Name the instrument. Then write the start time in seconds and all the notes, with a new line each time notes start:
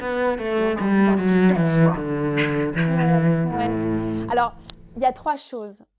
cello
0.00 B3
0.38 A3
0.80 G3
1.18 F#3
1.55 E3
1.95 D3
2.75 E3
3.51 A2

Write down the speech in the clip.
et on, a envie d'un petit peps, quoi. ouais, ouais. Alors, Il y a trois choses.